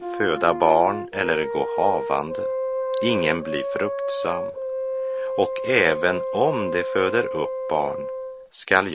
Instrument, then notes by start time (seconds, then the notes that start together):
horn
0.00 F4
1.12 A#4
2.27 C5
3.40 C#5
4.54 C5